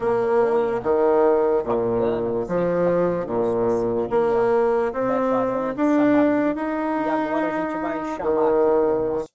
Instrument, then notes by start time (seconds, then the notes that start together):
bassoon
0.00 A#3
0.83 D#3
1.63 A#2
2.47 F3
3.26 A#2
4.10 A#3
4.92 C4
5.76 D4
6.55 D#4
8.22 D#3